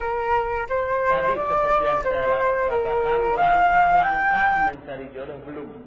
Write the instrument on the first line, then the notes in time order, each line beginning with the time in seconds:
flute
0.00 A#4
0.69 C5
1.35 D5
2.04 C5
2.70 A#4
3.36 F5
4.03 G5